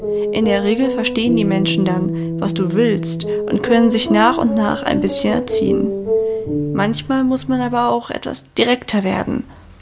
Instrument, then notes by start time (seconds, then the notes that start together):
tuba
0.00 G#3
0.43 A#3
0.80 B3
1.25 E3
3.22 G#3
3.64 B3
4.05 E4
4.46 C#4
4.85 D4
5.07 C#4
5.26 B3
5.49 A3
5.64 G3
6.05 A3
6.46 D3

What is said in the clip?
In der Regel verstehen die Menschen dann, was du willst und können sich nach und nach ein bisschen erziehen. Manchmal muss man aber auch etwas direkter werden.